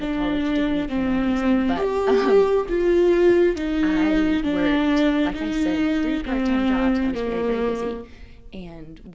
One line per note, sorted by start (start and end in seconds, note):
0.00 0.88 D4
0.88 1.76 C4
1.76 2.65 G4
2.69 3.55 F4
3.55 4.43 D#4
4.43 5.32 D4
5.34 6.23 D#4
6.25 7.14 C4
7.14 8.04 A#3